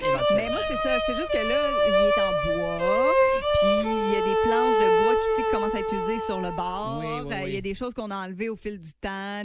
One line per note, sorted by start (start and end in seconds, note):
0.00 0.18 C5
0.18 0.39 D5
0.44 1.28 D#5
1.28 2.78 D5
2.78 3.41 C5
3.41 3.83 D5
3.83 6.83 A4